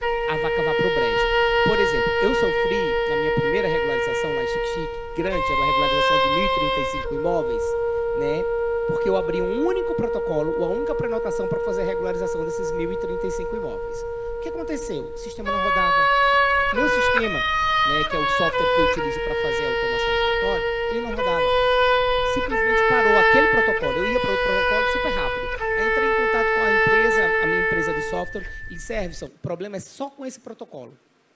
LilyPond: \new Staff \with { instrumentName = "oboe" } { \time 4/4 \tempo 4 = 68 ais'1~ | ais'2 c''2 | ais'1~ | ais'1~ |
ais'4. cis''4. b'8 dis''8~ | dis''8 cis''8 b'8 ais'2~ ais'8 | b'4. a'4. b'4~ | b'4 a'2. | }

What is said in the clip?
a vaca vá para o brejo. Por exemplo, eu sofri, na minha primeira regularização lá em Chique-Chique, grande, era uma regularização de 1.035 imóveis, né? porque eu abri um único protocolo, a única prenotação para fazer a regularização desses 1.035 imóveis. O que aconteceu? O sistema não rodava. O meu sistema, né, que é o software que eu utilizo para fazer a automação do cartório, ele não rodava. Simplesmente parou aquele protocolo. Eu ia para outro protocolo super rápido. Aí entrei em contato com a empresa, a minha empresa de software, e disse, Servison, o problema é só com esse protocolo